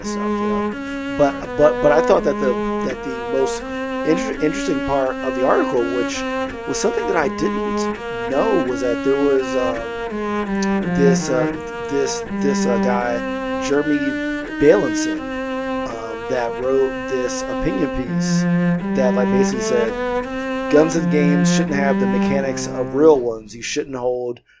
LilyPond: \new Staff \with { instrumentName = "cello" } { \time 4/4 \tempo 4 = 83 gis4 cis'4 b4 gis4 | ais4 c'4 cis'4 c'4 | cis'8 c'8 ais4 gis4 ais8 c'8 | cis'4 c'8 ais8 gis8 g8 f8 dis8 |
ais4 g4 c'4 d'4 | dis'4 c'4 ais4 c'4~ | c'4 f4 g4 a8 b8 | c'4 f4 g4 c4 | }